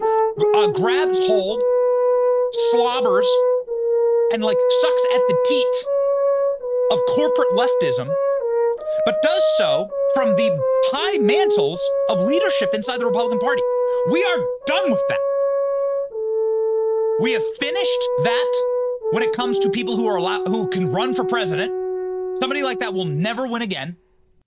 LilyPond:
\new Staff \with { instrumentName = "horn" } { \time 4/4 \tempo 4 = 82 a'8 gis'8 fis'4 b'4. ais'8 | b'4 ais'4 b'2 | cis''4 b'2 cis''8 ais'8 | dis''4. cis''4 c''8 gis'4 |
cis''4. b'2~ b'8 | cis''2 a'2 | b'2 a'8 g'8 fis'4~ | fis'1 | }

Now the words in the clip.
uh, grabs hold, slobbers, and like sucks at the teat of corporate leftism, but does so from the high mantles of leadership inside the Republican Party. We are done with that. We have finished that when it comes to people who are allowed, who can run for president. Somebody like that will never win again.